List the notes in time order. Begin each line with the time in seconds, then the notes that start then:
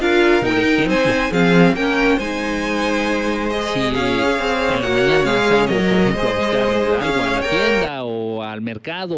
0.00 D4 F4 A#4 F5
0.42 D#4 G5
0.85 C4 C5 G#5
1.31 F3 C4 G#4 F5
1.73 A#3 C#4 A#4 G5
2.16 G#3 D#4 C5 G#5
3.49 G#4 D#5
3.93 C#4 C#5 F5
4.39 C4
4.81 A#3 F#4 F#5
5.24 G#3 G#4 F5
5.66 F#3 A#4 D#5
6.12 G#3 G#4 C5
7.00 C#4 C#5 F5
7.41 A#3 A#4 G5